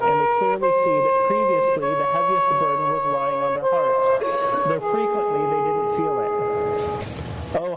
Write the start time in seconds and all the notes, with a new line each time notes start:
0.00 A#4
0.60 C5
1.79 C#5
3.60 C5
4.20 C#5
4.77 G#4